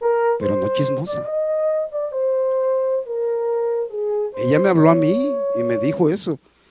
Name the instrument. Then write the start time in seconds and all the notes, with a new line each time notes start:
horn
0.01 A#4
0.40 C5
1.06 D5
1.25 D#5
1.91 D5
2.11 C5
3.05 A#4
3.90 G#4
4.32 C5
4.75 C#5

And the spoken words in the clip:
pero no chismosa. Ella me habló a mí y me dijo eso.